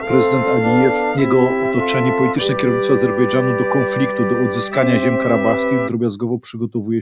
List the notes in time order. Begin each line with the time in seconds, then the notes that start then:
0.00 A3 C4 A4 F5
0.61 B3 D4
1.17 C4 E4 G4 E5
1.77 F4 A4
2.37 G3 G4 B4 D5
4.72 C4 C5 E5
5.30 B4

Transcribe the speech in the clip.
Prezydent Alijew, jego otoczenie, polityczne kierownictwo Azerbejdżanu do konfliktu, do odzyskania ziem karabachskich drobiazgowo przygotowuje